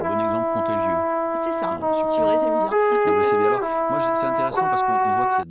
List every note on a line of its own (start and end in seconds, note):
0.00 1.80 E4
1.80 2.71 D#4
2.71 3.60 G#4
3.60 4.52 E4
4.56 5.43 F#4